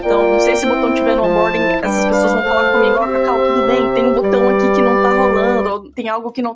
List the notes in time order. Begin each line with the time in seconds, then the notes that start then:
0.00 A#3 F4 D5 G5
0.61 C4 E4 C5
1.20 F3 F4 A5
1.53 E4
1.82 G3 D4 B4 G5
2.12 F5
2.41 A3 A4 C5
2.72 B3
2.98 C4 E5
3.04 G4
3.60 C3
4.21 G3 B4 D5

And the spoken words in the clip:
Então, se esse botão tiver no onboarding, essas pessoas vão falar comigo, ó, oh, Cacau, tudo bem, tem um botão aqui que não tá rolando, ou tem algo que não